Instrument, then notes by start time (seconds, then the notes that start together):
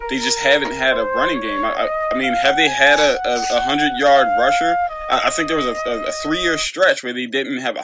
flute
0.00 A#4
0.89 C5
1.33 C#5
1.76 D#5
2.22 F5
2.43 F#5
2.65 G#5
3.12 F#5
4.00 F5
4.88 D#5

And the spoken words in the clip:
They just haven't had a running game. I, I, I mean, have they had a, a, a hundred yard rusher? I, I, think there was a, a, three year stretch where they didn't have a